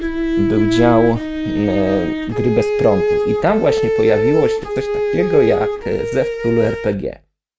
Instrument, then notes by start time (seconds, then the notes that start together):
viola
0.00 E4
1.14 D#4
2.31 G#4
3.47 A4
4.64 G#4
5.82 A#4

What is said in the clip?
był dział e, gry bez prądu. I tam właśnie pojawiło się coś takiego jak Zew Cthulhu RPG.